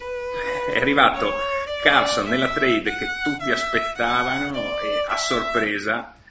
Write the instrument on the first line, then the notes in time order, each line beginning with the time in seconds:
violin
0.00 B4
1.13 C#5
1.66 D5
2.25 E5
2.85 F#5
3.39 E5
3.95 F#5
4.54 D5
5.09 E5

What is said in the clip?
È arrivato Carson nella trade che tutti aspettavano e a sorpresa